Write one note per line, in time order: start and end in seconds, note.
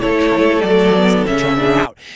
0.00 0.63 A3
0.00 0.62 E4
0.00 1.56 A4
0.00 0.62 C#5
0.62 1.24 F#3
0.62 0.96 A3
0.62 1.24 D5
0.96 1.26 B3
1.26 1.86 C#3
1.26 1.56 C#4
1.26 1.86 E5
1.56 1.86 D4
1.56 1.86 G#4